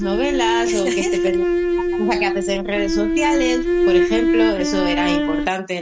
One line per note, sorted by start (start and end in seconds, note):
0.00 2.73 F4
2.74 3.65 E4
3.65 4.10 F4
4.10 4.55 E4
4.56 5.47 D4